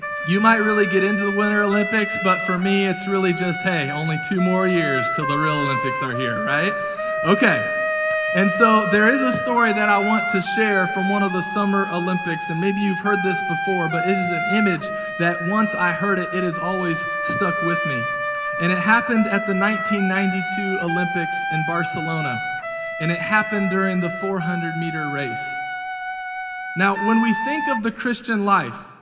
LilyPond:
\new Staff \with { instrumentName = "trumpet" } { \time 4/4 \tempo 4 = 69 d''2 e''4 fis''4~ | fis''4 e''4 c''4 d''4 | dis''2. f''4 | g''4 gis''2 g''4 |
f''4 dis''2 d''4~ | d''2 e''4 fis''4 | g''4 fis''4 e''2 | fis''2. a''4 | }